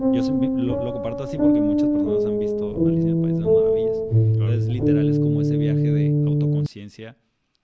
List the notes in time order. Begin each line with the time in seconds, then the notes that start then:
0.00 C4
0.69 C#4
1.38 D4
2.05 G#3
2.76 E3
3.43 A3
4.10 A2
4.79 D3